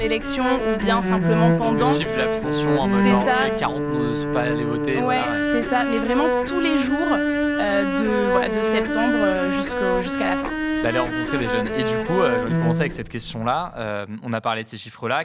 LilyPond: \new Staff \with { instrumentName = "cello" } { \time 4/4 \tempo 4 = 149 d'8 cis'8 b8 a8 g8 fis8 e4 | d4 a4 d4 g4 | a4 d2.~ | d4 d'4 cis'4 b4 |
cis'4 d'2 cis'4 | b4 a4 d'4~ d'16 cis'8. | b4 cis'4 dis'4 e'8 dis'8 | cis'8 b8 a4 b4 e4 | }